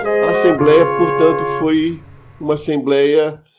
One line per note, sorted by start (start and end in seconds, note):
0.00 0.55 G#3
0.00 0.31 G#4
0.00 0.58 C5
0.00 0.59 D#5
0.33 0.58 F#4
0.58 1.69 C#3
0.58 1.67 F4
0.58 1.67 G#4
0.58 1.69 C#5